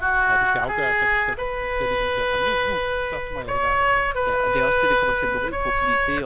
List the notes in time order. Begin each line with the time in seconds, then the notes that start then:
0.00 F#4
0.67 G#4
1.37 B4
3.47 C#5
4.14 B4
5.51 C#5